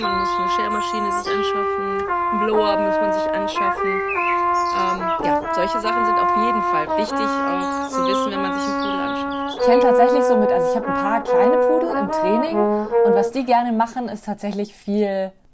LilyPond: \new Staff \with { instrumentName = "trombone" } { \time 4/4 \tempo 4 = 144 f'2. g'4~ | g'4 f'4 dis'2~ | dis'8 f'8 g'4 f'2 | e'8 d'8 e'4 f'2~ |
f'8 dis'8 cis'2 c'4 | cis'2. b4~ | b2 cis'4 b4~ | b8 cis'8 dis'4 gis4 ais4 | }